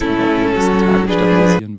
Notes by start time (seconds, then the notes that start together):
0.00 A3 C#4 E4 A4
0.54 F#3 F#4
1.07 F3 D4 G#4 B4